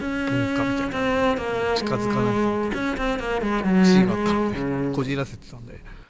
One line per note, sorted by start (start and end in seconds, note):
0.00 0.91 C#4
0.92 1.37 C4
1.37 1.80 A#3
1.80 2.71 G#3
2.74 2.96 C#4
2.97 3.19 C4
3.19 3.41 A#3
3.41 3.64 G#3
3.64 4.08 F#3
4.08 4.53 G#3
4.53 4.99 C#3